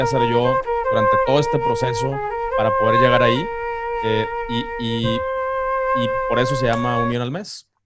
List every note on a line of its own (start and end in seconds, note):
0.00 0.42 A#4
0.42 0.63 C5
0.65 0.84 A#4
0.84 1.25 C5
1.25 2.09 A#4
2.10 2.29 G#4
2.29 2.50 A#4
2.50 3.34 C5
3.34 5.02 A#4
5.03 6.70 C5
6.70 7.12 C#5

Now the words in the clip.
hacer yo durante todo este proceso para poder llegar ahí eh, y, y, y, por eso se llama un millón al mes.